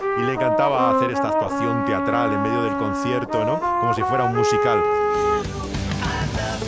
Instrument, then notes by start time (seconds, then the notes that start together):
trombone
0.00 G4
0.35 D#4
0.76 C4
1.11 C#4
1.27 D#4
1.48 C#4
3.28 D#4
3.61 F4
3.99 F#4
4.34 G#4